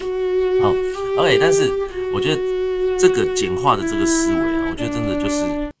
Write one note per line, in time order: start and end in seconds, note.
0.00 0.94 F#4
0.94 1.89 G4
1.90 3.80 F#4
3.80 4.75 E4
4.77 5.71 D4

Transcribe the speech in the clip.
好，OK，但是我觉得 这个简化的这个思维啊，我觉得真的就是